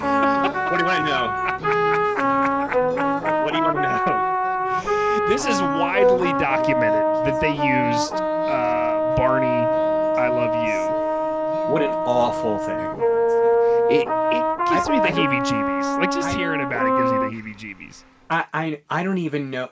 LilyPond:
\new Staff \with { instrumentName = "trombone" } { \time 4/4 \tempo 4 = 111 cis'4 fis'2 gis'4 | cis'4 b8 cis'8 dis'8 e'8 fis'4~ | fis'4 gis'4 cis'4 b8 cis'8 | dis'2 d'4 dis'4~ |
dis'1~ | dis'1 | ais2 dis'4 f'8 dis'8 | cis'2. c'4 | }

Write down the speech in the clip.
What do you want to know? What do you want to know? this is widely documented that they used uh, Barney, "I Love You." What an awful thing. It it gives I- me the heebie-jeebies. Like just I hearing about it gives me the heebie-jeebies. I I, I don't even know.